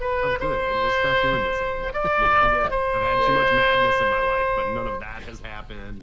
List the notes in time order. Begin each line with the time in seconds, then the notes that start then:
0.00 B4
0.40 C5
1.93 D5
2.70 C5